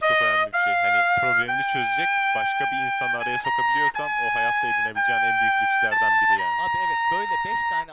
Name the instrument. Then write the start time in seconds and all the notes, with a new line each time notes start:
trumpet
0.01 D#5
0.52 F5
1.47 G5
3.19 G#5
3.44 A#5
3.93 G#5
4.94 G5
5.90 A5
6.38 A#5